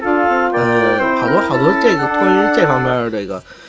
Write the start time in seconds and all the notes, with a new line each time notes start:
0.00 D4 F4 A4 F5
0.28 C4
0.51 A#3 D5 G5
0.97 C4 E4 C5
1.27 A#4
1.51 C#4 A4 A5
1.97 D4 F#5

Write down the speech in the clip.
呃，好多好多这个关于这方面这个，